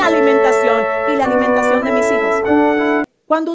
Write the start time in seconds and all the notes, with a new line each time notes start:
0.00 A3 A4 C#5 E5
1.23 B3 F#4 B4 D5
1.80 C#4 E4 A4 E5
2.44 D4 F#5
2.76 E4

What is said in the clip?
alimentación y la alimentación de mis hijos. Cuando